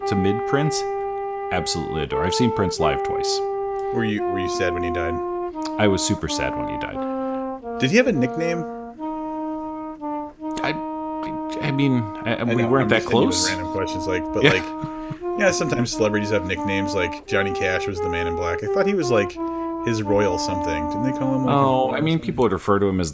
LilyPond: \new Staff \with { instrumentName = "saxophone" } { \time 4/4 \tempo 4 = 87 g'2. a'4 | g'2 f'2 | dis'4 d'4 c'4 ais8 a16 ais16~ | ais4 dis'4. d'8 dis'4~ |
dis'2 f'4 dis'4~ | dis'2 f'4 dis'4 | d'4 g'4 gis'4 g'8 f'8 | e'4 d'2. | }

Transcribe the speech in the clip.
to mid Prince, absolutely adore. I've seen Prince live twice. Were you were you sad when he died? I was super sad when he died. Did he have a nickname? I, I, mean, I, I we know, weren't I'm that just thinking of close. Random questions, like, but Yeah. like, yeah, sometimes celebrities have nicknames. Like Johnny Cash was the Man in Black. I thought he was like his royal something. Didn't they call him? Like Oh, I mean, people would refer to him as